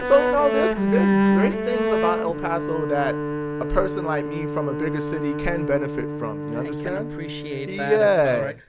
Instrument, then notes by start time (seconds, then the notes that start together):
cello
0.00 B3
0.38 A3
0.76 G3
1.51 A3
2.28 D3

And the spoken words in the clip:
So you know, there's there's great things about El Paso that a person like me from a bigger city can benefit from. You I can understand? appreciate that as well, Yeah. right?